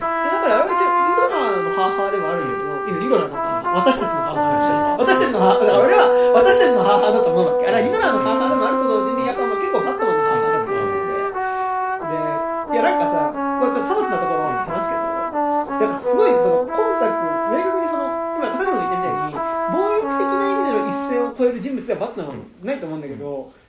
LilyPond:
\new Staff \with { instrumentName = "trombone" } { \time 4/4 \tempo 4 = 90 e'4 f'4 g'2~ | g'4 e'8 f'8 e'8 d'4 c'8 | b1 | c'2 g'4 a'4 |
g'4 fis'4 e'4 d'4 | cis'4 fis'4 e'4 d'8 cis'8 | b4 e'2. | fis'4 e'4 cis'2 | }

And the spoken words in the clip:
でだからあれは一応リドラーのハーハーではあるんだけど、いやリドラーのハーハー私たちのハーハーなんだよ。ね私たちのハーハーだから俺は私たちのハーハーだと思うわけ。あれはリドラーのハーハーでもあると同時にやっぱまあ結構バットマンのハーハーだと思ってて。でいやなんかさこれちょっとさまつなところ話すけど、なんかすごいその今作明確にその今高島が言ったみたいに暴力的な意味での一線を越える人物ではバットマンはないと思うんだけど、